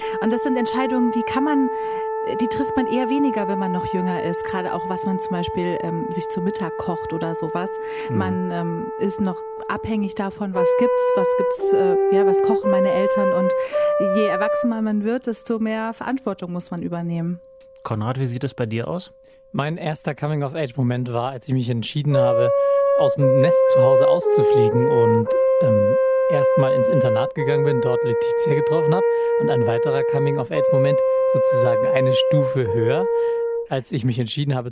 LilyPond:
\new Staff \with { instrumentName = "horn" } { \time 4/4 \tempo 4 = 57 a'1~ | a'1~ | a'2 b'4 g'4 | c''4 d''4 c''2~ |
c''1~ | c''4 cis''4 c''4 gis'8 ais'8 | c''2 ais'2~ | ais'4 c''2 ais'4 | }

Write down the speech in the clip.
Und das sind Entscheidungen, die kann man die trifft man eher weniger, wenn man noch jünger ist. Gerade auch, was man zum Beispiel ähm, sich zu Mittag kocht oder sowas. Mhm. Man ähm, ist noch abhängig davon, was gibt's, was gibt's, äh, ja, was kochen meine Eltern. Und je erwachsener man wird, desto mehr Verantwortung muss man übernehmen. Konrad, wie sieht es bei dir aus? Mein erster Coming-of-Age-Moment war, als ich mich entschieden habe, aus dem Nest zu Hause auszufliegen und ähm, erstmal ins Internat gegangen bin, dort Letizia getroffen habe und ein weiterer Coming-of-Age-Moment sozusagen eine Stufe höher, als ich mich entschieden habe,